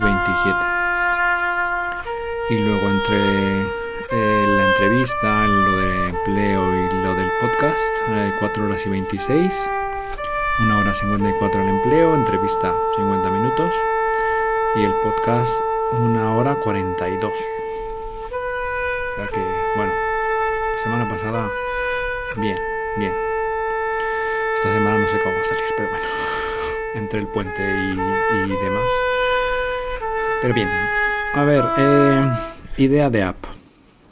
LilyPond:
\new Staff \with { instrumentName = "oboe" } { \time 4/4 \tempo 4 = 59 f'2 ais'2 | c''4 d''4 a'2~ | a'4 g'4 d''4 a'4~ | a'1~ |
a'2 b'4 a'4~ | a'4 b'4 a'2~ | a'2. gis'8 a'8 | b'4. a'8 gis'4 e'4 | }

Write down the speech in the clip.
27. Y luego entre eh, la entrevista, lo del empleo y lo del podcast, 4 eh, horas y 26. 1 hora 54 el empleo, entrevista 50 minutos. Y el podcast 1 hora 42. O sea que, bueno, la semana pasada, bien, bien. Esta semana no sé cómo va a salir, pero bueno, entre el puente y, demás. Pero bien, a ver, eh, idea de app.